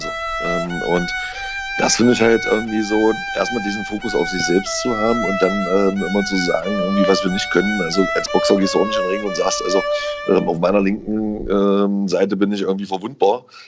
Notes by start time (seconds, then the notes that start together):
0.00 E5
0.69 F#5
1.33 G5
2.00 F#5
2.67 G5
4.01 F#5
4.64 E5
5.95 F#5
6.63 D5
7.27 F#5
7.92 E5
8.27 D5
8.61 C#5
9.25 D5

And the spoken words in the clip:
So. Ähm, und das finde ich halt irgendwie so, erstmal diesen Fokus auf sich selbst zu haben und dann ähm, immer zu sagen, irgendwie, was wir nicht können. Also als Boxer gehst du auch nicht in den Ring und sagst, also ähm, auf meiner linken ähm, Seite bin ich irgendwie verwundbar,